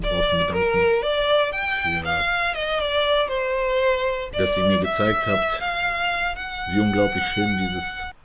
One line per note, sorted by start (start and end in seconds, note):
0.03 0.52 D5
0.52 1.02 A#4
1.02 1.51 D5
1.51 2.02 G5
2.04 2.54 F5
2.54 2.79 D#5
2.80 3.28 D5
3.28 4.29 C5
4.33 4.84 D5
4.84 5.60 E5
5.60 6.35 F5
6.35 8.12 F#5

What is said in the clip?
draußen bedanken für, dass ihr mir gezeigt habt, wie unglaublich schön dieses